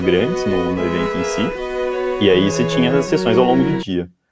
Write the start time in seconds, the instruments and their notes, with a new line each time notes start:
0.00 cello B3, viola F#4, violin B4 D#5
0.75 cello G#3, viola G#4, violin E5
1.11 cello A#3
1.54 cello B3, viola F#4, violin D#5
1.90 violin C#5
2.29 cello E3, viola G#4
3.06 cello F#3, viola F#4, violin A#4
3.46 viola E4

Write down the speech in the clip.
grandes no, no evento em si, e aí você tinha sessões ao longo do dia.